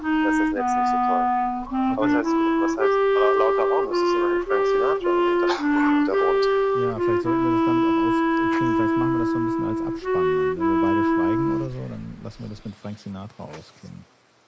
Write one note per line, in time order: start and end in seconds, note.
0.00 0.54 D#4
0.54 1.65 B3
1.69 1.97 C4
1.97 2.21 D4
2.21 2.77 E4
2.77 3.88 G4
3.88 4.44 F4
4.46 5.00 G4
5.00 5.56 F4
5.57 6.10 D4
6.10 6.93 G4
6.95 7.22 F4
7.22 10.00 E4
10.01 10.56 F#4
10.56 11.67 E4